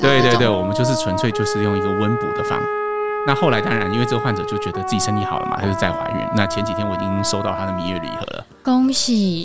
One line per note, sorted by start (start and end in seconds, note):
0.00 0.42 F4
0.42 1.29 D#4
1.30 4.73 G#4
4.73 5.60 F#4
5.64 8.25 E4